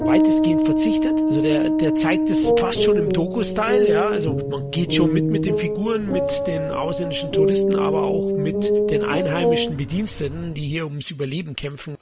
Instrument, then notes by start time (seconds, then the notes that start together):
tuba
0.00 D#4
2.44 A#3
2.75 G#3
3.05 F#3
3.65 G#3
4.26 C#3
4.88 D#3
5.46 G#3
6.09 C#4
7.32 G3
8.52 G#3
9.10 C#4
9.40 A#3